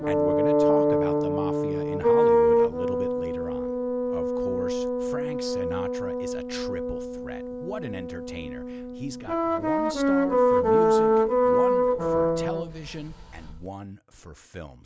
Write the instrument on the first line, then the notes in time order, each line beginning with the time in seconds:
bassoon
0.00 D3
2.02 A#3
2.68 B3
9.27 E4
9.61 D#4
9.93 C#4
10.28 B3
10.62 A3
11.27 B3
11.98 E3